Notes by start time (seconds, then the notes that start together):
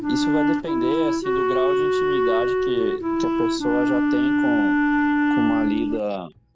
0.00 D4
0.64 E4
1.21 F#4
2.99 E4
3.59 D4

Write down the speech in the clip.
isso vai depender assim do grau de intimidade que, que a pessoa já tem com, com uma lida